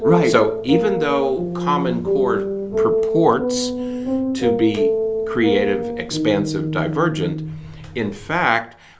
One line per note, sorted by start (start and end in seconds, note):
0.00 0.67 A3
0.68 1.35 A#3
1.36 2.03 F3
2.04 2.72 G3
2.72 3.39 A3
3.39 4.05 B3
4.05 4.39 C4
4.41 4.75 A#3
4.75 5.42 A3
5.42 6.10 A#3
6.10 7.45 D#3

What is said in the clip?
Right. So even though Common Core purports to be creative, expansive, divergent, in fact,